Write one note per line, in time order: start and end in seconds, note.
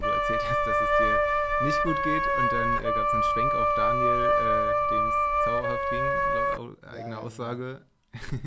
0.01 1.85 D5
1.85 2.79 C#5
2.83 5.62 D5
5.62 6.55 C#5